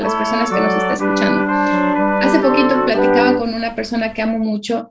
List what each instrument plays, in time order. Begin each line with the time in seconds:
0.00 bassoon A3, trombone E4, clarinet A4, trumpet C#5
0.50 bassoon F#3, trombone F#4, trumpet D5
0.97 bassoon G3, clarinet D4, trombone G4, trumpet B4
1.47 trombone D4, trumpet C5
1.71 bassoon F#3
1.94 bassoon G3, trumpet B4
2.21 clarinet G4
2.41 bassoon D3, trombone C4, trumpet A4
2.70 clarinet F#4
2.92 bassoon G2, trombone B3, clarinet D4, trumpet G4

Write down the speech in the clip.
las personas que nos está escuchando. Hace poquito platicaba con una persona que amo mucho